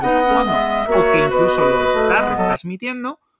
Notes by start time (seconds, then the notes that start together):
0.00 B3 D#4 D#5 F#5
0.24 C#4
0.42 G#3 B3 E5
0.86 A#3 F#4 C#5
1.30 B3 B4 D#5
1.93 A3
2.17 G#3 B3
2.37 F#3 A4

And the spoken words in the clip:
lo está jugando o que incluso lo está retransmitiendo,